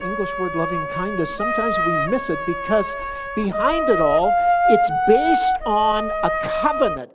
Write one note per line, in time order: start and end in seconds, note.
0.00 1.38 C#5
1.38 2.06 D#5
2.06 3.46 C#5
3.50 4.20 D#5
4.22 4.88 F5
4.88 5.58 F#5
5.59 6.97 D#5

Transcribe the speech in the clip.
English word loving kindness, sometimes we miss it because behind it all, it's based on a covenant,